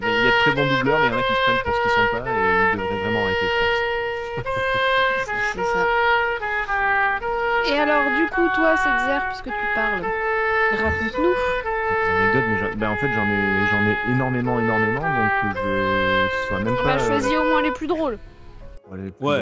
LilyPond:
\new Staff \with { instrumentName = "oboe" } { \time 4/4 \tempo 4 = 108 ais'4 c''8 ais'8 c''4 ais'4 | a'4 ais'2. | c''4. gis'8 ais'4. gis'8 | g'4 ais'4 gis'4 fis'4~ |
fis'4 gis'4 a'2 | b'4 a'2 gis'4~ | gis'2 a'4 g'4 | c''2 b'8 a'8 b'4 | }